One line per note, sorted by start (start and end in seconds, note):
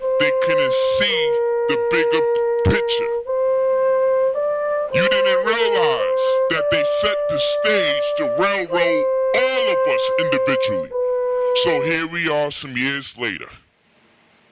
0.00 1.08 C5
1.08 3.25 A#4
3.25 4.34 C5
4.34 4.88 D5
4.90 5.44 C5
5.44 5.97 A#4
5.97 6.52 C5
6.55 8.69 D5
8.69 10.87 C5
10.90 11.99 B4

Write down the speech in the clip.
they couldn't see the bigger picture. You didn't realize that they set the stage to railroad all of us individually. So here we are some years later,